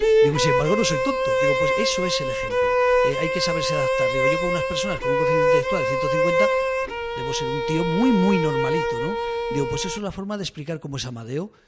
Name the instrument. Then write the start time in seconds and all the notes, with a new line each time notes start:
violin
0.00 A4
0.34 B4
0.63 C5
2.50 B4
3.11 C5
5.01 B4
5.62 C5
6.88 A#4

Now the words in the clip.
Digo, y sin embargo no soy tonto. Digo, pues eso es el ejemplo. Eh, hay que saberse adaptar. Digo, yo con unas personas con un coeficiente intelectual de 150 debo ser un tío muy, muy normalito, ¿no? Digo, pues eso es la forma de explicar cómo es Amadeo.